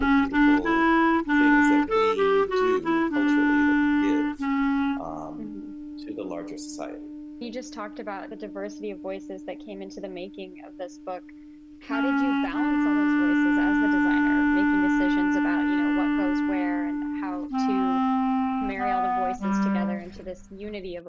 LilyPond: \new Staff \with { instrumentName = "clarinet" } { \time 4/4 \tempo 4 = 96 cis'8 d'8 e'4 d'4 a'8 g'8 | fis'8 e'8 d'2 cis'4 | d'1~ | d'1~ |
d'2. cis'4 | d'1~ | d'1 | c'2 b4 g4 | }